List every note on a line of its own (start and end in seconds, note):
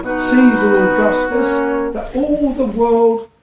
0.00 0.64 B2
0.00 1.31 D#4
0.00 1.95 F#4
0.00 1.29 B4
0.68 1.29 B3
1.29 1.93 A#3
1.29 1.94 C#4
1.29 1.93 C#5